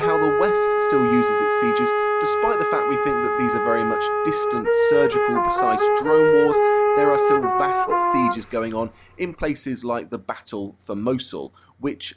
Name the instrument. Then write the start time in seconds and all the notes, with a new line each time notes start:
trombone
0.00 G#4
4.64 A#4
5.11 G#4
5.35 F4
5.56 F#4
5.78 G#4
6.04 A#4
6.51 G#4
7.41 F#4
7.90 F4